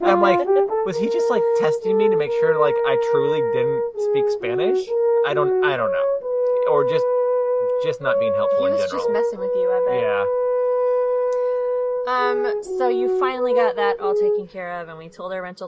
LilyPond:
\new Staff \with { instrumentName = "horn" } { \time 4/4 \tempo 4 = 133 f'4 g'8 a'8 ais'2 | a'4 ais'2.~ | ais'8. gis'4 fis'4 ais'4 fis'16~ | fis'8. cis''4 b'2~ b'16~ |
b'4.~ b'16 cis''2 b'16 | ais'8. b'2.~ b'16~ | b'2. gis'4 | fis'4. b'4 ais'8 gis'4 | }